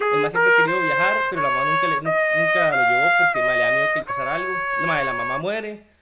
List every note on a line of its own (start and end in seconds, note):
0.00 0.32 G#4
0.34 0.67 A#4
0.67 1.34 C5
1.35 2.02 C#5
2.05 2.71 D#5
2.71 3.34 F5
3.34 4.01 D#5
4.07 5.41 C#5